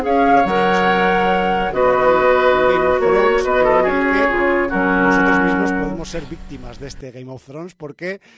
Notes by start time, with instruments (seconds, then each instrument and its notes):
0.00 bassoon C#4, clarinet G#4, oboe C#5, flute F5
0.44 bassoon F#3, clarinet A#4, flute F#5
1.72 bassoon B3, clarinet F#4, oboe B4, flute D#5
2.99 bassoon A#3, oboe C#5, flute C#5
3.43 bassoon B3, oboe B4, flute D#5
3.64 oboe A4
3.82 bassoon C#4, oboe G#4, flute C#5
4.28 bassoon C#3, clarinet F4
4.69 bassoon F#3, clarinet C#4, oboe F#4, flute A#4